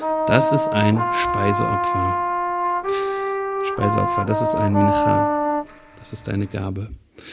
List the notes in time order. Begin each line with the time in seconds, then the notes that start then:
0.00 D#4
0.98 F4
2.83 G4
3.79 F4
4.27 D#4
4.72 D4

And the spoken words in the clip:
Das ist ein Speiseopfer. Speiseopfer, das ist ein Mincha. Das ist deine Gabe.